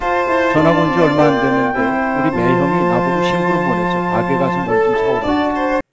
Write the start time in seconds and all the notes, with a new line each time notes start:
0.00 F4 C5 A5
0.27 E4
0.56 D4 D5
0.87 C4
1.16 A#3 G5
1.74 C4 E4
1.80 C5
2.31 F3 F4 A5
4.63 C#4 A4
4.94 E4
5.22 D4 F#4 D5
5.55 C5